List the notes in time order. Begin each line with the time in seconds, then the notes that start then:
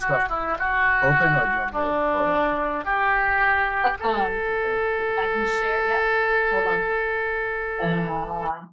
0.00 F#4
0.29 E4
0.58 F#4
1.72 D4
2.85 G4
3.99 A4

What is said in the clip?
stuff open or do you want me to pull it up? Um, I can share, yeah, hold on. Uh,